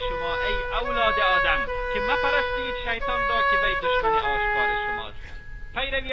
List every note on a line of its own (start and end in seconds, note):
0.00 0.84 B4
0.84 1.67 C#5
1.67 2.94 B4
3.00 3.82 C#5
3.82 4.03 B4
4.03 4.22 A4
4.22 5.07 G#4